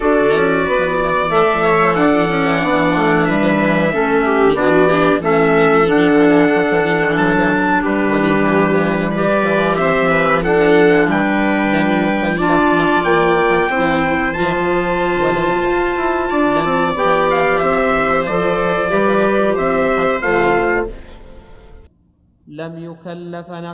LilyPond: <<
  \new Staff \with { instrumentName = "trumpet" } { \time 4/4 \tempo 4 = 92 d''2 e''4 fis''4~ | fis''4 e''2 d''4 | e''4 fis''2 a''4 | b'2 d''4 e''4 |
fis''4 g''2 a''4 | g''2 a''2~ | a''2 g''8 f''8 e''4 | d''2 e''4 f''4 | }
  \new Staff \with { instrumentName = "viola" } { \time 4/4 a'4 b'8 d''4 cis''8 d''4~ | d''4 b'4 a'8 g'8 fis'8 d'8 | a'1 | g'2 b'4 c''8 b'8 |
a'4 b'2 d''4~ | d''4 c''2.~ | c''4 d''2 c''4~ | c''4 b'4 c''2 | }
  \new Staff \with { instrumentName = "clarinet" } { \time 4/4 fis'2 a'2 | d'2 cis'4 d'8 g'8 | cis'4 d'2.~ | d'2 g'2 |
d'2. f'4~ | f'4 e'4 f'2~ | f'2 g'2 | a'4 g'2 f'4 | }
  \new Staff \with { instrumentName = "bassoon" } { \time 4/4 d'8 cis'8 b4 a4 d'8 cis'8 | b8 a8 g4 a4 b4 | a4 d'2 fis4 | g2. c'4 |
d'4 g2 d'4 | ais4 c'4 f2 | f'8 e'8 d'8 c'8 b4 c'4 | f4 g4 c'4 a4 | }
>>